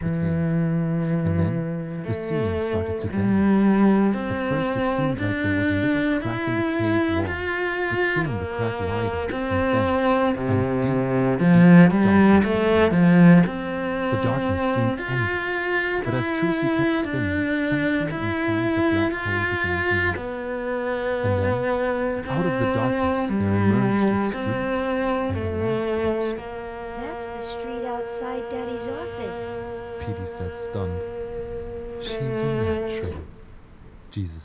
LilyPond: \new Staff \with { instrumentName = "cello" } { \time 4/4 \tempo 4 = 58 e2 a4 g4 | c'4 d'4 e'4 f'4 | ais4 c'4 c4 f8 g8 | a8 f8 c'4. f'4 e'8~ |
e'8 d'4 e'4 f'4 b8~ | b4. c'4 g4 c'8~ | c'8 a4 ais2~ ais8~ | ais2. a4 | }